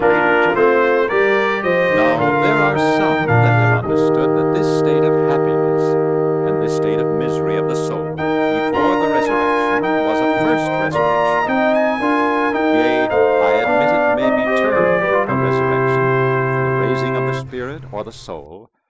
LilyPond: <<
  \new Staff \with { instrumentName = "trumpet" } { \time 4/4 \tempo 4 = 110 ais'4 c''4 d''4 dis''4 | f''4 g''4 f''4 dis''4~ | dis''1~ | dis''2. g''4 |
ais''4 gis''4 g''2 | ais''4 g''8 gis''4. g''4 | f''2 dis''4 d''4 | c''1 | }
  \new Staff \with { instrumentName = "horn" } { \time 4/4 f'2 ais'4 c''4 | ais'2~ ais'8 gis'8 g'4~ | g'1~ | g'2. ais'4~ |
ais'2.~ ais'8 c''8 | d''4 dis''4 ais'2 | c''4 d''4. c''4 b'8 | g'1 | }
  \new Staff \with { instrumentName = "trombone" } { \time 4/4 d'4 c'4 g'2 | f'4 dis'4 d'4 ais4~ | ais1~ | ais2. dis'4 |
f'8 dis'8 f'4 dis'2 | f'4 dis'4 f'4 dis'4~ | dis'4 d'4 dis'8 g'8 gis'8 g'16 f'16 | e'1 | }
  \new Staff \with { instrumentName = "tuba" } { \time 4/4 ais4 a4 g4 f8 dis8 | d4 dis4 ais,4 dis4~ | dis1~ | dis2. dis'4 |
d'2 dis'4 dis4 | ais4 c'4 d'4 dis'4 | a4 b4 c'4 f8 g8 | c1 | }
>>